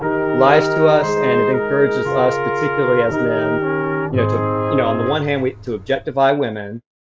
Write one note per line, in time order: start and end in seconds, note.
0.00 1.02 D#3
0.00 2.05 D#4
0.00 1.03 G4
0.00 1.02 A#4
1.02 2.04 G#3
1.02 3.11 G#4
1.02 1.53 C5
1.53 4.11 A#4
2.04 3.08 C#3
2.04 3.08 F4
3.08 4.11 D#3
3.08 3.61 D#4
3.08 4.13 G4
3.61 4.13 C#4
4.12 5.16 G#2
4.12 5.17 C4
4.12 5.16 D#4
4.12 5.20 G#4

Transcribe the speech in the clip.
lies to us, and it encourages us, particularly as men, you know, to you know, on the one hand, we to objectify women